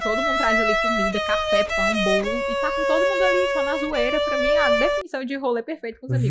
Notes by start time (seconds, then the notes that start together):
0.00 E5
1.12 D#5
1.69 E5
1.93 D#5
2.24 C#5
3.94 D5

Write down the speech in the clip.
todo mundo traz ali comida, café, pão, bolo, e tá com todo mundo ali só na zoeira. Pra mim, a definição de rolê perfeito com os amigos.